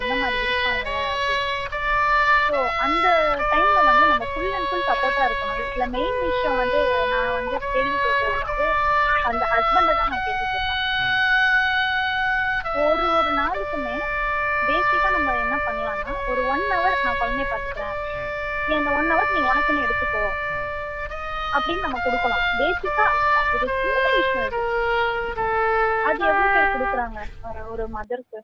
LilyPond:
\new Staff \with { instrumentName = "oboe" } { \time 4/4 \tempo 4 = 71 b'4 cis''4 d''4 e''4 | d''4 cis''2 b'4~ | b'4 cis''4 d''4 e''4 | fis''2. e''4 |
d''2. cis''4~ | cis''4 d''2.~ | d''4 dis''4 f''4 d''4 | c''4 ais'4 a'4 g'4 | }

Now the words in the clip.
என்ன மாதிரி இருப்பாங்க அப்படின்னு. ஸோ அந்த டைம்ல வந்து நம்ம ஃபுல் அண்ட் ஃபுல் சப்போர்ட்டா இருக்கணும். இதுல மெயின் விஷயம் வந்து நான் வந்து கேள்வி கேட்கறது வந்து அந்த ஹஸ்பண்டை தான் நான் கேள்வி கேட்பேன் ஒரு ஒரு நாளுக்குமே பேசிக்கா நம்ம என்ன பண்ணலாம்னா ஒரு ஒன் ஹவர் நான் குழந்தைய பாத்துக்கிறேன் நீ அந்த ஒன் ஹவர் நீ உனக்குன்னு எடுத்துக்கோ. அப்படின்னு நம்ம கொடுக்கலாம். பேசிக்கா ஒரு சின்ன விஷயம் இது. அது எவ்வளவு பேர் கொடுக்குறாங்க? ஒரு- மதருக்கு